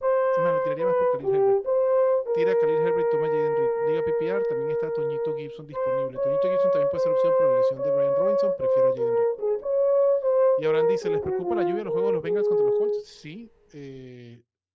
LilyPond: \new Staff \with { instrumentName = "horn" } { \time 4/4 \tempo 4 = 147 c''2 b'4 g'4 | c''4. ais'2~ ais'8~ | ais'1~ | ais'2 c''4 cis''4~ |
cis''4 c''2 cis''4~ | cis''4 c''4 ais'4 gis'8 cis''8~ | cis''4 c''4 ais'4 gis'8 fis'8 | f'4 ais'4 gis'2 | }